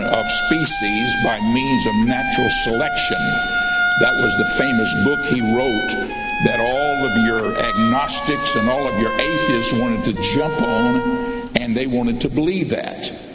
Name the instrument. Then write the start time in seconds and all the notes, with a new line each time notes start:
oboe
0.00 F5
0.69 G5
1.37 A#5
2.06 G5
2.72 F5
5.38 F#5
6.09 G#5
6.75 F5
7.42 D#5
8.12 C#5
8.75 C5
10.15 A#4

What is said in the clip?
of Species by Means of Natural Selection. That was the famous book he wrote that all of your agnostics and all of your atheists wanted to jump on and they wanted to believe that.